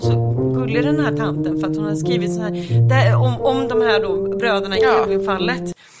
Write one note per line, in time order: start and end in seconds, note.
0.02 0.35 A#2
0.36 0.70 C3
0.70 1.35 D3
1.35 2.02 D#3
2.03 2.68 F3
2.68 3.36 A#2
3.39 3.71 A#3
3.71 4.04 A3
4.04 4.72 G3
4.74 5.05 A3
5.05 5.38 G3
5.39 5.72 F3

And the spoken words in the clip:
så gullig den här tanten för att hon har skrivit så här, det här om, om de här då bröderna i Ja. Kelvinfallet.